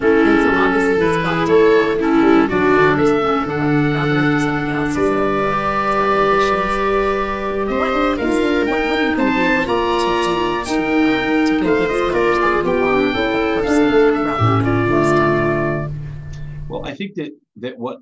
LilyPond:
<<
  \new Staff \with { instrumentName = "oboe" } { \time 4/4 \tempo 4 = 121 a'2 b'4 cis''4 | a'4 d''4 e''4 fis''4~ | fis''2 d''2~ | d''2.~ d''8 dis''8~ |
dis''8 f''4 g''4 a''4 ais''8~ | ais''4. g''2 f''8 | dis''8 d''4 g''2 f''8~ | f''8 e''4 d''2~ d''8 | }
  \new Staff \with { instrumentName = "viola" } { \time 4/4 e'4 fis'8 a'4 gis'8 a'4 | e'4 fis'4 a'2~ | a'2 b'2~ | b'2.~ b'8 c''8~ |
c''8 ais'2 c''4 d''8~ | d''4. ais'2 c''8~ | c''8 ais'8 gis'8 g'4 a'4.~ | a'4 g'8 f'2~ f'8 | }
  \new Staff \with { instrumentName = "clarinet" } { \time 4/4 cis'2 e'2 | cis'4 d'4. cis'8 d'4~ | d'2. g'4~ | g'1~ |
g'8 f'4 dis'2 f'8~ | f'4. dis'2~ dis'8 | f'2 d'8 e'4 d'8~ | d'4 cis'4 a2 | }
  \new Staff \with { instrumentName = "tuba" } { \time 4/4 a8 gis8 fis4 e4 a4~ | a8 g8 fis8 d8 a4 d4~ | d2 g2~ | g2.~ g8 c'8 |
d'8 dis'8 d'8 dis'4 c'4 ais8~ | ais4. dis'2 a8~ | a8 ais4 b4 cis'4 d'8 | a4 a,4 d2 | }
>>